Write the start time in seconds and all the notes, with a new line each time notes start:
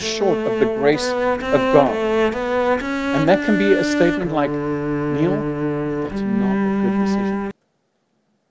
0.00 A3
0.93 B3
1.41 C4
1.86 A3
2.32 B3
2.81 C#4
3.27 D4
4.23 D3
6.10 G3